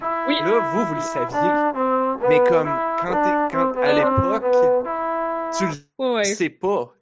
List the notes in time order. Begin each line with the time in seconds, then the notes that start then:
0.01 E4
1.32 D4
1.74 C4
2.21 B3
2.64 E4
3.12 D4
3.52 C4
3.74 B3
4.00 C4
4.40 B3
4.84 E4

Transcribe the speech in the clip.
Oui. là, vous, vous le saviez. Mais comme, quand t'es, quand, à Ah. l'époque, tu le Ouais, sais pas.